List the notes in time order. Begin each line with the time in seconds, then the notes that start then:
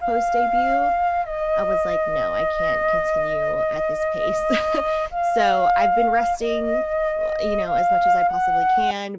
0.00 F5
1.25 D#5
5.10 F5
6.40 D#5
7.65 F5
8.28 F#5